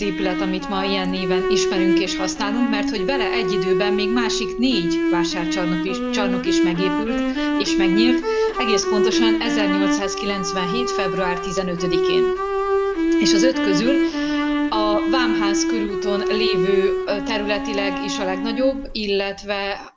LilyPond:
\new Staff \with { instrumentName = "viola" } { \time 4/4 \tempo 4 = 102 dis'4 cis'4 fis'4 e'8 dis'8 | cis'4 fis'2. | e'4 dis'4 b4 e'8 d'8 | c'8 d'8 e'4 a'8 g'8 fis'8 e'8 |
d'4 g'2. | fis'4 g'4 e'4 d'8 e'8 | d'4 e'2 fis'4~ | fis'4 cis'2. | }